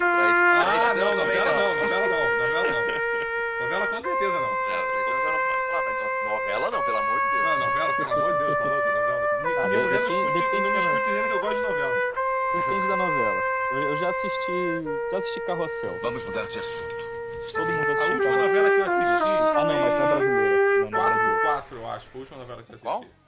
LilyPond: \new Staff \with { instrumentName = "trumpet" } { \time 4/4 \tempo 4 = 89 f'4 ais'2.~ | ais'2 c''2~ | c''2 cis''2 | d''2 b'4 c''4~ |
c''4 b'4 c''2~ | c''2 ais'2~ | ais'2 a'4 g'4 | f'8 dis'8 d'4 g'4 a'4 | }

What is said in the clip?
Traz... Ah, traição não, também novela não, novela não, novela não. Novela com certeza não. Não, não consigo não mais. falar, mas no- novela não, pelo amor de Deus. Não, novela, pelo amor de Deus, tá louco, novela. Mi- Ah, minha de- mulher não, depende- escute, depende não me escute dizendo que eu gosto de novela. Depende da novela. Eu, eu já assisti. Já assisti Carrossel. Vamos mudar de assunto. Todo mundo A assistiu última Carrossel. novela que eu assisti. Ah, não, foi mas não é brasileira. Não, não é brasileira. 4x4, eu acho. Foi a última novela que eu assisti.